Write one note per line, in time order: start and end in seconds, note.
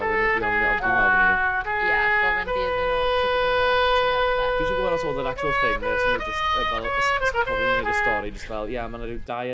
0.00 0.40 A4
0.40 0.81 G#4
0.81 1.64 F#4
1.64 2.46 G#4
2.46 5.35 B4
5.36 5.78 C#5
5.81 6.18 B4
6.18 6.80 D#5
6.83 7.20 C#5
7.20 7.31 C5
7.33 7.44 A#4
7.46 7.83 C5
7.83 8.24 G#4